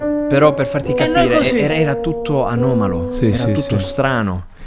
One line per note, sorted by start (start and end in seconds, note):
0.00 0.40 D4
0.42 0.85 C#4
0.86 1.69 B3
1.69 2.53 A#3
2.56 3.38 B3
3.38 4.23 C#4